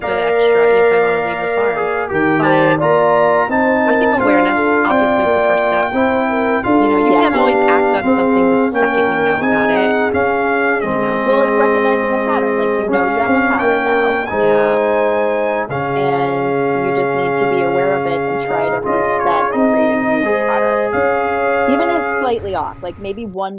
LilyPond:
<<
  \new Staff \with { instrumentName = "trumpet" } { \time 4/4 \tempo 4 = 86 f''2. g''8 a''8 | ais''4 a''4 f''4 g''4~ | g''4. f''2~ f''8~ | f''8 g''4 gis''8 fis''8 f''4 dis''8~ |
dis''2~ dis''8 f''4 g''8~ | g''8 gis''2 f''4.~ | f''2. dis''8 cis''8 | dis''2 f''2 | }
  \new Staff \with { instrumentName = "horn" } { \time 4/4 d''2. ais'8 c''8 | d''4 c''8 ais'8 c''8 a'8 d''4~ | d''8 c''8 ais'8 a'4 g'4 gis'8~ | gis'8 ais'4 gis'2~ gis'8~ |
gis'2.~ gis'8 ais'8~ | ais'8 c''2 gis'4.~ | gis'1~ | gis'4 c''4 cis''2 | }
  \new Staff \with { instrumentName = "trombone" } { \time 4/4 ais'2~ ais'8 gis'8 g'4 | f'4 dis'4 f'2~ | f'8 e'4 f'4 d'4 c'8~ | c'8 cis'4 dis'4 cis'4 c'8~ |
c'2~ c'8 cis'4.~ | cis'8 dis'2 cis'4.~ | cis'2~ cis'8 dis'8 f'4 | dis'4 gis'2. | }
  \new Staff \with { instrumentName = "tuba" } { \time 4/4 ais2. dis4 | ais4 c'4 d'4 c'8 ais8~ | ais8 c'4 d'4 b4 c'8~ | c'8 ais4 c'4 cis'4 gis8~ |
gis2~ gis8 cis'8 c'8 ais8~ | ais8 gis2 cis4.~ | cis2. cis'4 | c'4 gis4 cis'2 | }
>>